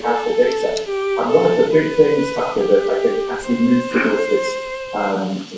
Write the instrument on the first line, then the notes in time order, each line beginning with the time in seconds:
violin
0.01 A4
0.85 G4
1.27 A4
1.70 B4
2.58 G4
3.42 C5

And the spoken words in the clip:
has the data. And one of the big things, Tucker, that I think as we move this um,